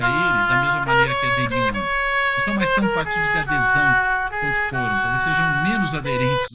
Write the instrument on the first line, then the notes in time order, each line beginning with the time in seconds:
oboe
0.00 F4
0.86 A#4
1.06 C#5
1.50 C5
1.73 C#5
2.59 C5
2.81 A#4
3.05 G#4
3.46 F#4
4.30 G#4
4.72 F#4
6.04 B4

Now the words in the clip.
a ele da mesma maneira que aderiam antes. Não são mais tão partidos de adesão quanto foram. Talvez sejam menos aderentes